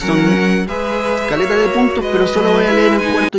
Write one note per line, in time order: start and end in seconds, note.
0.00 0.66 F#3
0.00 0.66 C#4
0.00 0.64 A#4
0.00 0.67 F#5
0.66 1.31 G#3
0.66 1.32 G#4
0.66 1.34 B4
0.66 2.00 E5
1.31 1.97 A#3
1.31 2.66 F#4
1.31 1.99 C#5
1.99 2.33 G#3
1.99 3.29 B4
1.99 2.67 D#5
2.35 2.66 F#3
2.66 3.29 G#3
2.66 3.00 E4
2.66 2.98 E5
2.98 3.29 D#4
2.98 3.29 G#5